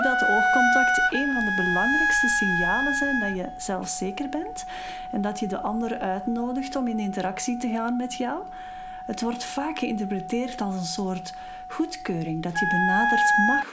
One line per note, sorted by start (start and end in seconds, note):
0.00 1.11 F#5
1.12 3.34 G#5
3.34 12.51 F#5
12.54 13.63 G#5